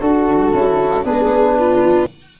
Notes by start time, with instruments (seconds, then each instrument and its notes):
0.00 tuba D4, trombone F#4, viola F#4, flute A4
0.52 tuba C#4, trombone E4
1.04 tuba B3, trombone D4, viola G#4, flute B4
1.58 viola F4